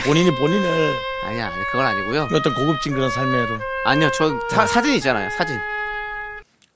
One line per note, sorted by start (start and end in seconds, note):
0.00 1.42 C5
1.43 2.14 C#5
2.18 2.89 D#5
2.89 3.59 C#5
3.59 4.27 C5
4.27 4.99 A#4
5.00 6.43 G#4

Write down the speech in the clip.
본인이 본인을 아니야, 아니 그건 아니고요. 어떤 고급진 그런 삶으로. 아니요, 저 네. 사, 사진 있잖아요. 사진.